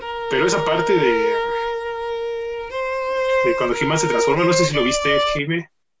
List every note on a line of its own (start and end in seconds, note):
0.00 2.70 A#4
2.70 3.71 C5
3.72 4.36 A#4
4.36 4.70 C5
4.73 5.39 D5